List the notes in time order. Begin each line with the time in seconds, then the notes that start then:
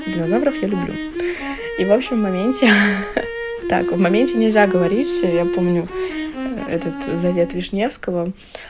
0.00 D#4
0.23 F4
0.46 D#4
0.70 C#4
0.89 D#4
1.13 F4
1.38 C#4
1.57 A#4
2.05 G#4
3.17 A#4
3.60 F4
4.53 F#4
4.93 F4
5.89 F#4
6.09 D#4
6.33 C4
6.58 C#4
6.70 D#4
6.77 C#4